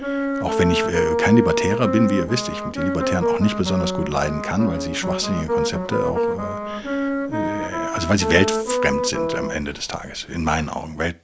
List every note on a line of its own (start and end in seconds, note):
0.00 0.45 C#4
0.46 0.92 A3
0.92 1.81 A#3
1.81 2.27 C4
2.27 2.72 G#3
2.74 2.97 C#4
2.99 3.20 C4
3.20 3.39 A#3
3.39 3.61 G#3
3.64 4.10 F#3
4.10 4.55 G#3
4.55 5.00 C#3
5.02 5.21 F#3
5.21 5.44 G#3
5.47 5.70 A#3
5.71 5.89 F#3
5.89 6.11 B3
6.14 6.36 A#3
6.36 6.81 G#3
6.84 7.29 C#4
7.30 7.70 D#4
7.70 8.16 E4
8.19 8.64 A3
8.64 9.10 B3
9.12 9.57 E3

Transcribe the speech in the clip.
auch wenn ich äh, kein Libertärer bin, wie ihr wisst, ich die Libertären auch nicht besonders gut leiden kann, weil sie schwachsinnige Konzepte auch, äh, äh, also weil sie weltfremd sind am Ende des Tages, in meinen Augen, Welt,